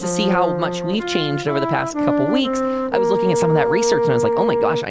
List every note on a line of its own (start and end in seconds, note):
0.00 0.97 F3
0.98 1.45 F4
1.45 1.93 E4
1.93 2.41 D4
2.42 2.90 C4
2.90 4.84 A#3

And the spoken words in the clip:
to see how much we've changed over the past couple weeks, I was looking at some of that research and I was like, oh my gosh, I